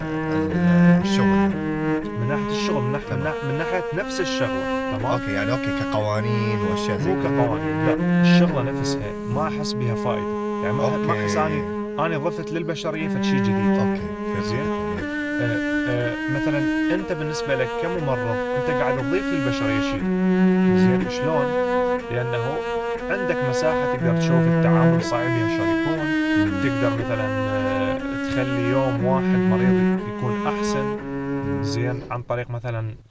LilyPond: \new Staff \with { instrumentName = "cello" } { \time 4/4 \tempo 4 = 60 dis8 f8 g8 dis8 gis4 ais4 | c'4 cis'4 gis4 cis8 dis8 | f8 cis8 gis2.~ | gis4 g4 gis4 d'4 |
dis'4 ais4 b4 cis'4 | fis4 b4 ais4 b4 | e4 e'4 dis'8 cis'8 c'4 | cis'4 fis4 gis4 cis4 | }